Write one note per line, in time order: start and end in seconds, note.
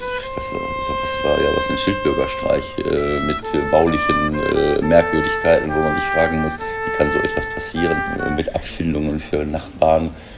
0.00 0.21 B4
0.21 2.94 C5
2.96 3.41 E5
3.42 3.86 A4
3.86 4.31 D5
4.32 4.54 C5
4.54 4.76 G4
4.81 5.67 A4
5.67 6.58 G4
6.58 7.72 A4
7.75 8.18 G4
8.18 8.40 F#4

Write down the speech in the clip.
das, das war ja was ein Schildbürgerstreich äh, mit baulichen äh, Merkwürdigkeiten, wo man sich fragen muss, wie kann so etwas passieren, mit Abfindungen für Nachbarn,